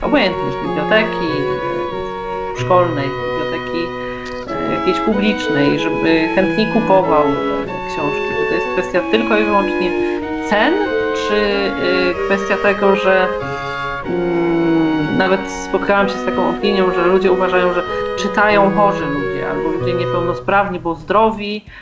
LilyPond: <<
  \new Staff \with { instrumentName = "oboe" } { \time 4/4 \tempo 4 = 94 cis''1 | dis''2. e''4 | fis''4 gis''2 e''4 | a''2 gis''2 |
fis''2 f''4 dis''4~ | dis''4 f''4 fis''2~ | fis''4 dis''4 cis''4 dis''4~ | dis''4 cis''2 dis''4 | }
  \new Staff \with { instrumentName = "flute" } { \time 4/4 ais'4 gis'8 ais'8 b'4 ais'4 | b'2. gis'4 | b'4. a'8 b'4 a'8 b'8 | cis''2. b'8 ais'8~ |
ais'4 c''4 cis''2 | c''4 cis''4 ais'2~ | ais'4 fis'2. | b'2 ais'4 b'4 | }
  \new Staff \with { instrumentName = "viola" } { \time 4/4 fis'4 gis'4 fis'8 f'8 fis'4~ | fis'2. e'4 | dis'4 e'4. d'8 cis'4 | fis'2 e'4 f'4 |
dis'2 cis'4 ais'4 | gis'2 cis'2~ | cis'4 b4 fis'2 | gis'2 fis'2 | }
  \new Staff \with { instrumentName = "tuba" } { \time 4/4 fis4 f4 cis4 fis4 | b,4 b2 cis'4 | b8 a8 gis8 fis8 e4 a8 gis8 | fis8 gis8 a8 b8 cis'4 d'4 |
dis'4 a4 ais8 gis8 g4 | gis4 cis4 fis2~ | fis4 b4 ais4 b8 ais8 | gis8 fis8 e4 fis4 b,4 | }
>>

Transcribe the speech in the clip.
Obojętnie z biblioteki e, szkolnej, z biblioteki e, jakiejś publicznej, żeby chętniej kupował książki. Czy to jest kwestia tylko i wyłącznie cen, czy kwestia tego, że nawet spotkałam się z taką opinią, że ludzie uważają, że czytają chorzy ludzie albo ludzie niepełnosprawni, bo zdrowi,